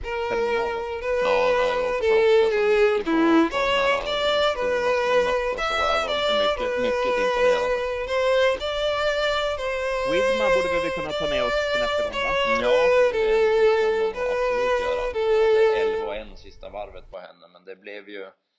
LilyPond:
\new Staff \with { instrumentName = "violin" } { \time 4/4 \tempo 4 = 119 ais'2 b'2 | a'4 gis'4 e'4 cis''4 | d''4 b'2 e''4 | d''4 b'2. |
c''4 d''2 c''4~ | c''2 d''2 | cis''4 b'4 a'2 | b'2 a'2 | }